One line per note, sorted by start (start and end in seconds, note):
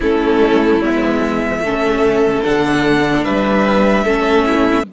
0.00 0.81 A3
0.00 0.82 C#4
0.00 1.61 E4
0.00 0.83 A4
0.81 1.59 G#3
0.81 1.63 B3
0.81 2.43 E5
1.59 2.40 A3
1.59 3.24 A4
1.65 2.43 C#4
2.43 3.25 D3
2.43 4.05 D4
2.43 3.24 F#5
3.24 4.05 G3
3.24 4.04 B4
3.24 4.84 E5
4.04 4.84 A3
4.04 4.84 C#4
4.04 4.45 A4
4.45 4.84 E4